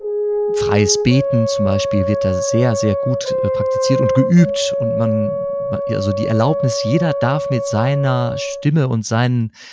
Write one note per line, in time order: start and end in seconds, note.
0.00 1.08 G#4
1.08 3.24 C#5
3.24 4.33 C5
4.35 8.70 C#5